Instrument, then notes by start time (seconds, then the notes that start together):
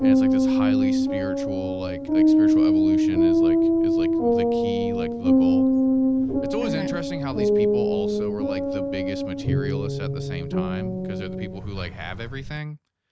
tuba
0.00 C4
1.05 C#4
2.07 D#4
3.14 E4
4.19 A#3
5.23 C4
6.32 C#4
7.34 G#3
8.39 C#4
9.46 C#3
10.51 F#3